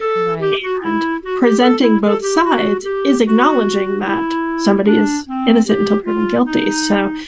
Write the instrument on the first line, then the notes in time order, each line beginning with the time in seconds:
clarinet
0.00 A4
0.39 G4
0.61 F#4
0.81 E4
1.22 F#4
1.42 G4
1.60 A4
1.80 E4
2.04 A4
2.21 G4
2.42 F#4
2.81 G4
3.24 F#4
4.03 E4
4.82 D4
5.26 C4
5.65 G4
6.03 F4
6.42 D#4